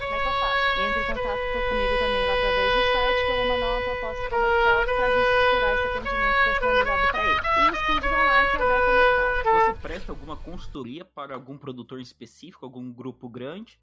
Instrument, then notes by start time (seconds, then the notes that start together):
oboe
0.00 C#5
1.15 B4
4.31 A#4
4.86 B4
6.04 C#5
6.61 B4
6.84 C#5
7.13 D#5
7.43 E5
7.72 D#5
8.01 C#5
8.59 B4
9.44 A4